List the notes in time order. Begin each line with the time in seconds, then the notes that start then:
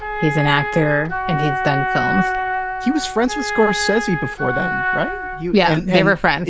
0.00 G#4
1.09 F#4
3.27 G#4
4.37 F#4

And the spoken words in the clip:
He's an actor and he's done films. He was friends with Scorsese before then, right? He, Yeah, and- they and were friends.